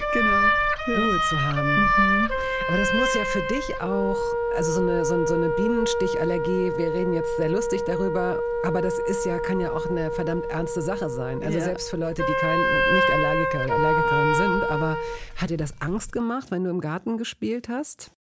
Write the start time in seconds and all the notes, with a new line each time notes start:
0.00 D5
0.77 D#5
1.55 D5
2.29 C5
3.80 A#4
12.18 C5
13.68 A#4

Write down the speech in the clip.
Genau ja. Ruhe zu haben. Mhm. Aber das muss ja für dich auch, also so eine, so, so eine Bienenstichallergie, wir reden jetzt sehr lustig darüber, aber das ist ja, kann ja auch eine verdammt ernste Sache sein. Also ja. selbst für Leute, die kein, nicht Allergiker oder Allergikerin sind, aber hat dir das Angst gemacht, wenn du im Garten gespielt hast?